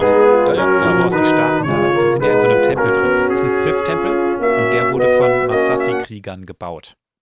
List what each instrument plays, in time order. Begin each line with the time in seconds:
0.00 tuba G#3, trombone B3, horn D#4, trumpet G#4
0.29 horn F4
0.54 tuba F#3, trombone C#4, horn F#4, trumpet A#4
0.84 tuba F3
1.10 tuba D#3, trombone D#4, trumpet B4
1.62 tuba C#3, trombone G#3, horn F4, trumpet C#5
1.92 trombone A#3
2.20 tuba G#3, trombone B3, horn D#4, trumpet B4
2.49 horn F4
2.74 tuba A#3, trombone C#4, horn F#4, trumpet A#4
3.02 tuba B3
3.29 tuba C#4, trumpet G#4
3.86 horn F4
4.39 tuba A#3, horn F#4, trumpet E5
4.96 tuba B3, trombone B3, trumpet D#5
5.21 trumpet E5
5.50 tuba A#3, trombone C#4, trumpet D#5
5.79 trumpet E5
5.91 trumpet F#5